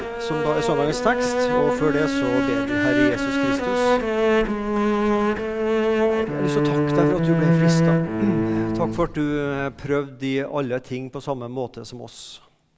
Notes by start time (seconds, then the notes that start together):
0.00 A#3
0.91 B3
1.78 C#4
2.68 D4
3.14 C#4
3.59 B3
4.00 A3
4.47 G#3
5.37 A3
6.27 D3
7.16 E3
8.06 A2